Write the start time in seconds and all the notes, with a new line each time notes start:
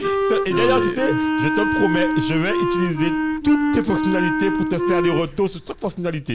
0.00 G4
0.48 F4
0.95 D#4
2.46 F4
2.92 D#4
3.41 D4
3.85 D#4
4.75 F4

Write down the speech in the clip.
Ça- Et d'ailleurs, mais- tu sais, je te promets, je vais utiliser toutes tes fonctionnalités pour te faire des retours sur chaque fonctionnalité.